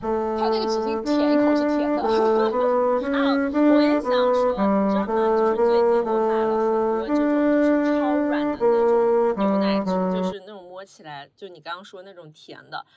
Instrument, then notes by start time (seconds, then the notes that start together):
bassoon
0.02 A3
1.03 D4
2.02 A3
2.50 B3
3.00 C#4
3.52 D4
4.03 B3
4.57 G3
5.06 A3
5.56 A#3
6.04 A3
7.06 D4
8.59 A#3
9.35 G3
9.84 F#3